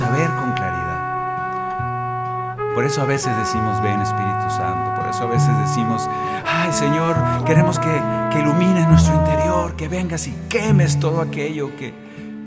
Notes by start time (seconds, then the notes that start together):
0.00 F#4
2.57 G#4
3.22 F#4
6.43 E4
7.43 D#4
7.74 E4
9.03 D#4